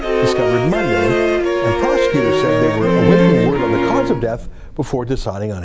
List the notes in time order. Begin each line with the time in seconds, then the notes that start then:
0.00 C4 F#4 A4 D#5
0.35 A#3 A#4
0.70 A3 F4 C5 F5
1.08 D#5
1.39 A#3 A#4 C#5
1.79 C5
2.11 D#3 F#4 C#5
2.46 D#4
2.80 F3 C4 A4 C5
3.16 C#4
3.33 D#4
3.52 A#2 C#4 F4 A#4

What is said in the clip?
discovered Monday, and prosecutors said they were awaiting word on the cause of death before deciding on